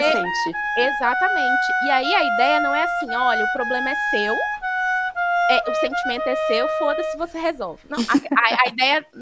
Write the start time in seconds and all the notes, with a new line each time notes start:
0.00 F5
0.23 A#5
0.52 G#5
1.02 F#5
2.02 F5
3.07 F#5
3.57 G#5
4.60 F#5
5.14 F5
5.63 D#5
5.91 F5
6.02 F#5
6.15 D#5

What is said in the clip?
você sente. Exatamente. E aí a ideia não é assim, olha, o problema é seu, é, o sentimento é seu, foda-se, você resolve. Não, a, a, a, ideia